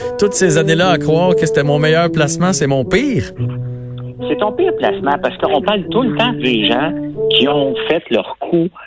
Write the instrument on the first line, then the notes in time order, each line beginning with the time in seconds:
tuba
0.00 B3
0.40 G3
0.81 D3
1.24 A3
1.63 B3
2.04 E3
2.44 C#3
2.84 F#3
3.37 B2
4.19 B3
4.58 A3
4.82 G3
4.99 F#3
5.41 G3
5.60 F#3
5.85 E3
5.99 D3
6.61 D4
7.15 A3